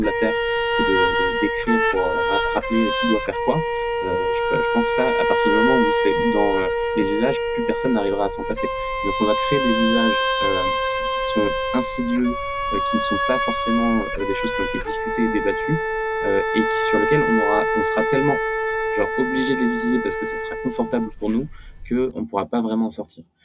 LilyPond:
\new Staff \with { instrumentName = "oboe" } { \time 4/4 \tempo 4 = 91 ais'2~ ais'8 a'8 ais'4 | c''4 ais'2.~ | ais'1~ | ais'4 c''2.~ |
c''2~ c''8 cis''4.~ | cis''4. b'4 a'4.~ | a'1~ | a'1 | }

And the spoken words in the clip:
de la terre que de d'écrire pour euh, rappeler qui doit faire quoi. Je, je, pense ça à partir du moment où c'est dans les usages, plus personne n'arrivera à s'en passer. Donc on va créer des usages qui sont insidieux, qui ne sont pas forcément des choses qui ont été discutées et débattues, et qui, sur lesquelles on aura, on sera tellement genre obligé de les utiliser parce que ce sera confortable pour nous que on pourra pas vraiment en sortir.